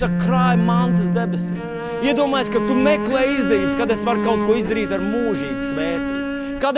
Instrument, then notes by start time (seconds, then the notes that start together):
cello
0.01 F3
1.55 A#3
2.33 G#3
3.12 C#4
3.87 G#3
4.70 C#4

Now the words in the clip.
saka, krāj mantas debesīs. Iedomājieties, ka tu meklē izdevības, kad es varu kaut ko izdarīt ar mūžīgas vērtību kad